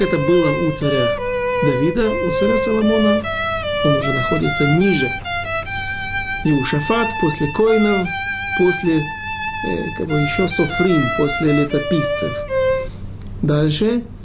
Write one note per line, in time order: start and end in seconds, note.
0.00 0.81 C5
0.81 1.17 D5
1.17 1.97 B4
2.02 2.81 C5
2.81 3.21 D5
3.23 3.62 E5
3.62 4.01 D5
4.01 4.41 E5
4.42 4.80 F5
4.80 5.20 G5
5.24 5.44 F5
5.44 5.64 E5
5.65 6.44 G5
6.44 7.65 A5
7.66 8.04 F5
8.04 8.84 G5
8.84 10.05 A5
10.09 10.49 F5
10.50 10.69 G5
10.69 10.88 F5
10.88 11.25 E5
11.25 11.45 F5
11.46 11.66 E5
11.70 12.48 D5
12.48 12.88 C5